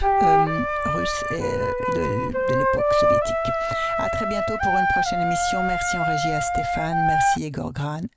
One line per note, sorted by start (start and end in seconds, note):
0.01 0.46 G4
0.46 1.38 D5
1.38 2.31 B4
2.33 2.77 C5
2.77 3.21 D5
3.21 4.59 E5
4.59 5.05 G5
5.05 6.89 F5
6.90 7.36 G5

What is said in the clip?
euh, russe et, euh, de, de l'époque soviétique. À très bientôt pour une prochaine émission. Merci en régie à Stéphane. Merci Yegor Gran.